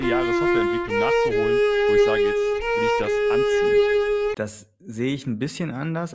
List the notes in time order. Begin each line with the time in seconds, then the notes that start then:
0.01 F4
0.88 A#4
1.30 G#4
2.60 A#4
3.05 G#4